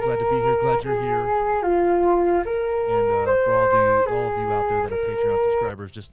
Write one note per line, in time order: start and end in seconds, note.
0.00 0.81 A#4
0.84 1.62 G#4
1.62 2.43 F4
2.45 3.25 A#4
3.25 4.06 C5
4.06 4.87 G#4
4.90 5.71 A#4